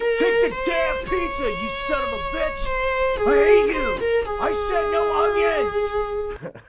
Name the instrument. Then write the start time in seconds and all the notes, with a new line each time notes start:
viola
0.00 A#4
0.51 C5
1.06 C#5
2.65 C5
3.16 G#4
3.73 C5
4.00 A#4
4.25 G#4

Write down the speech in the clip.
Take the damn pizza, you son of a bitch. I hate you. I said no onions.